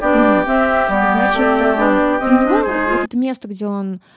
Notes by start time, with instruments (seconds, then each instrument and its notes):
0.00 bassoon B3, clarinet D4, oboe G4, flute D5
0.45 clarinet C4, bassoon C4, flute E5
0.88 bassoon G3, clarinet B3, flute D5
1.33 bassoon A3, clarinet C4
1.76 bassoon B3, clarinet D4
2.19 clarinet C4, bassoon C4, flute D#5
2.43 clarinet D4
2.61 bassoon G#3, clarinet D#4, oboe G#4, flute C5
2.86 clarinet F4